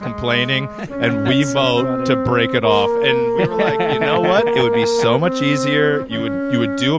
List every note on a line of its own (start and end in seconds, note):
0.00 0.84 G#3
0.88 1.74 C#4
1.74 2.61 C4
2.61 3.48 A#3
3.48 4.35 A3
4.35 5.20 A#3
5.20 6.07 C4
6.09 6.94 C#4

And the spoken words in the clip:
complaining, and we so vote funny. to break it off. And we were like, you know what? It would be so much easier. You would you would do a